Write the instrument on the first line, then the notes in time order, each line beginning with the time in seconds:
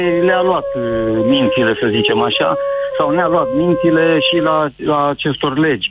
horn
0.00 C5
0.58 C#5
1.15 C5
1.74 G#4
2.32 C#5
2.90 C5